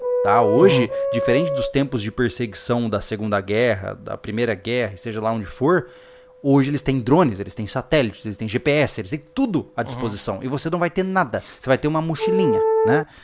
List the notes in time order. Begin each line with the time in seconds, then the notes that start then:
0.00 B4
0.88 C#5
1.75 B4
12.18 A4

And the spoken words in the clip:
Tá? Hoje, Uhum. diferente dos tempos de perseguição da Segunda Guerra, da Primeira Guerra, seja lá onde for, hoje eles têm drones, eles têm satélites, eles têm GPS, eles têm tudo à disposição. E você não vai ter nada. Você vai ter uma mochilinha, né?